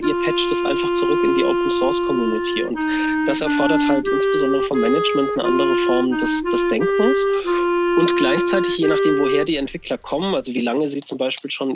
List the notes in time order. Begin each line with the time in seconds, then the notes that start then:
0.00 F4
2.73 D#4
3.41 D4
4.02 G4
4.71 G#4
5.41 F4
6.08 D#4
6.42 F4
6.77 G4
7.44 F4
8.79 G4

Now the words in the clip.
ihr patcht es einfach zurück in die Open Source Community. Und das erfordert halt insbesondere vom Management eine andere Form des, des Denkens. Und gleichzeitig, je nachdem, woher die Entwickler kommen, also wie lange sie zum Beispiel schon